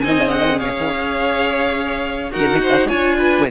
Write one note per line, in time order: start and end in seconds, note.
0.00 0.60 C4
0.00 0.29 D#4
0.00 0.59 D#5
0.00 0.29 G#5
0.29 2.31 G#4
0.29 0.58 F#5
0.58 2.31 C#4
0.58 2.32 C#5
0.58 2.31 F5
2.31 2.89 D#4
2.31 2.88 F#4
2.31 2.61 A#4
2.31 2.88 F#5
2.62 2.87 C5
2.87 3.47 D4
2.87 3.46 F4
2.87 3.16 C#5
2.87 3.46 G#5
3.18 3.47 B4